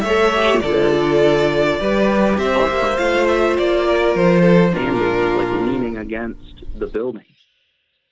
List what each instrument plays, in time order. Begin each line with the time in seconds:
0.00 cello A3, viola A4, violin C#5 E5
0.35 viola G4
0.60 cello D3, viola F4, violin A4 D5
1.79 cello G3, viola G4, violin B4
2.37 cello C4, violin C5 E5
2.68 cello A#3
2.97 cello A3, viola F4, violin F5
3.27 violin E5
3.57 cello A#3, violin D5
3.86 violin A#4
4.15 cello F3, violin C5
4.41 violin A4
4.71 viola D4, violin F4 A#4
4.78 cello A#2